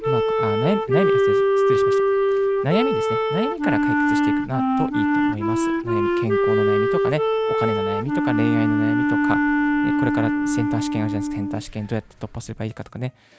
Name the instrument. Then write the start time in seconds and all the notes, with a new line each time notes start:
clarinet
0.00 A4
0.88 G4
2.67 A4
3.57 D4
4.47 C4
4.89 D4
5.37 E4
5.84 F4
6.26 G4
7.14 A4
8.05 D4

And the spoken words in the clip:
うまく、あ、悩み、悩み、失礼しました。悩みですね。悩みから解決していくなといいと思います。悩み、健康の悩みとかね、お金の悩みとか、恋愛の悩みとか、これからセンター試験あるじゃないですか。センター試験どうやって突破すればいいかとかね、